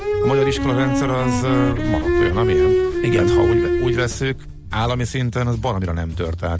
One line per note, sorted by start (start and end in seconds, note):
0.00 0.55 G#4
0.55 1.14 C#4
1.18 1.44 B3
1.44 1.74 C#4
1.77 2.03 D#4
2.03 2.33 F4
2.33 2.92 F#4
2.92 4.10 F4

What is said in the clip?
a magyar iskola rendszer az maradt olyan, amilyen. Igen. Tehát ha úgy, úgy veszük, állami szinten az baromira nem tört át.